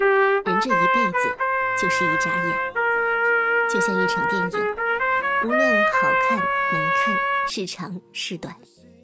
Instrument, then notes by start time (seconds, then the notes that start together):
trumpet
0.00 G4
0.46 A4
0.69 C5
1.12 B4
1.39 C5
2.74 A#4
4.52 G#4
4.77 A#4
4.99 C5
5.21 C#5
5.49 D#5
5.92 C5
6.36 C#5